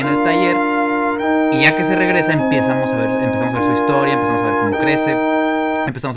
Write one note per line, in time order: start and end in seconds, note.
0.00 1.19 D4
0.00 1.20 F4
0.00 2.36 A#4
0.00 1.18 F5
1.18 2.37 D#4
1.18 3.53 D#4
1.18 2.36 G5
2.37 3.55 C4
2.37 3.55 C5
2.37 4.72 G#5
3.53 4.73 D4
3.53 4.71 F4
3.53 5.88 A#4
4.72 5.88 D#4
4.72 5.88 G5